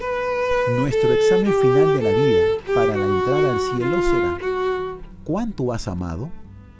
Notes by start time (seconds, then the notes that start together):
0.00 B4
0.90 A4
1.45 G4
2.00 A4
2.66 G4
2.94 F#4
3.80 F4
4.41 F#4